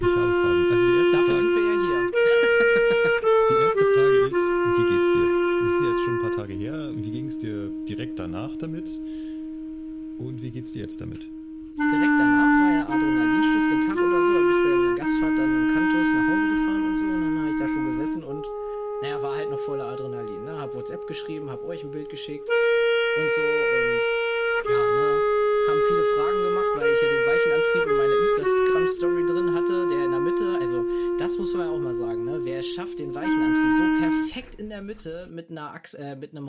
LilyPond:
\new Staff \with { instrumentName = "clarinet" } { \time 4/4 \tempo 4 = 56 f'2 ais'4 a'8 g'8 | f'2 dis'2~ | dis'2. d'4 | dis'4 f'4 dis'2~ |
dis'4 gis'2.~ | gis'4 ais'2 gis'4~ | gis'4 ais'4 gis'8 fis'8 f'4~ | f'2. dis'4 | }